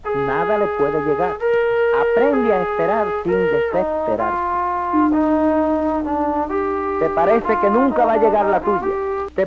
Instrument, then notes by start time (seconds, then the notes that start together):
trombone
0.04 G#4
1.40 A#4
2.32 G#4
3.27 A#4
3.72 D#4
4.18 F4
5.12 D#4
6.04 D4
6.49 G4
7.44 F4
7.90 D#4
8.12 D4
8.38 D#4
8.62 F4
8.82 G4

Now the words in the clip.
nada le puede llegar. Aprende a esperar sin desesperarte. Te parece que nunca va a llegar la tuya. Te